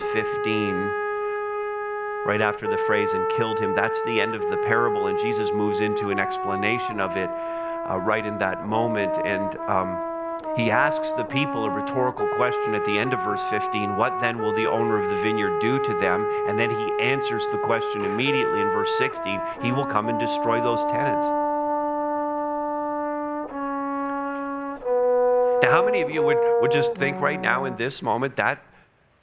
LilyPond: \new Staff \with { instrumentName = "trombone" } { \time 4/4 \tempo 4 = 69 gis'2. a'4~ | a'4 gis'2 fis'4 | e'2 dis'4 e'4 | dis'4 cis'4 gis'4 fis'4~ |
fis'8 a'8 gis'2.~ | gis'4 a'4 e'8 cis'8 d'4~ | d'2. cis'4~ | cis'8 b4. ais4 fis4 | }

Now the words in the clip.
15 right after the phrase and killed him. That's the end of the parable, and Jesus moves into an explanation of it uh, right in that moment. And um, he asks the people a rhetorical question at the end of verse 15 What then will the owner of the vineyard do to them? And then he answers the question immediately in verse 16 He will come and destroy those tenants. Now, how many of you would, would just think right now in this moment that